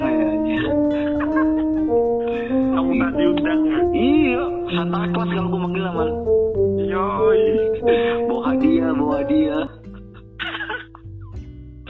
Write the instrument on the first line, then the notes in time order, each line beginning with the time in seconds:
tuba
0.00 D#4
0.65 D4
1.26 D#4
1.88 A#3
2.49 C4
3.14 D4
3.43 D#4
3.76 F4
4.70 F3
5.94 A#3
6.24 A3
6.54 G3
7.17 A3
7.82 A#3
8.44 C4
9.07 C#4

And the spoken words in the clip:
kayaknya. kamu Iya. tadi undang ya Iya Santa Claus kalau gua manggil man. yoi Bawa hadiah bawa hadiah.